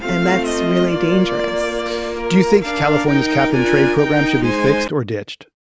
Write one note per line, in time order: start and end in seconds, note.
0.00 0.92 A3
0.00 0.91 C4
0.00 2.61 F4
0.00 0.44 F5
0.44 0.89 D#5
0.89 2.61 A#3
0.89 3.08 A#3
0.89 2.14 D5
2.15 2.61 A#4
2.61 3.08 D4
2.61 4.42 A#4
2.61 3.07 F5
3.07 3.52 D#4
3.07 3.54 D#4
3.07 3.52 G5
3.52 3.96 D4
3.52 3.97 F4
3.52 3.98 G#5
3.96 4.41 D#4
3.96 4.88 D#4
3.96 4.43 G5
4.41 4.86 G#3
4.41 4.88 C5
4.41 4.88 G#5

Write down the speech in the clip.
And that's really dangerous. Do you think California's cap and trade program should be fixed or ditched?